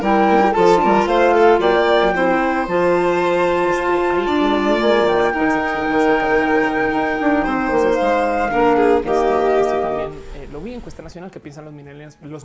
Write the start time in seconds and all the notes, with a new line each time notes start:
0.00 G3 E4 A#4 G5
0.52 F3 F4 A4 A5
0.82 G3 A#4
1.06 A3 C5 F5
1.33 A4
1.59 A#3 D5 G5
2.13 C4 E4 C5
2.67 F3 F4 A5
3.74 F4
4.26 D4 D5
4.80 A#3 G#5
5.07 G5
5.32 D#4 A#4
5.88 D#3
6.92 D#4
7.20 D4
7.44 C4 C5
7.70 A#3
7.94 F5
8.01 G#3
8.49 A#3 D4 A#4
8.76 G#4
9.02 D#3 A#3 G4 D#5